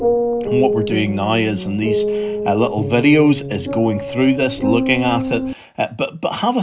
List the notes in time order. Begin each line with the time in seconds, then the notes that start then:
0.00 A#3
0.44 G#3
0.89 F#3
1.83 G#3
2.77 C#3
3.65 C#4
4.60 C4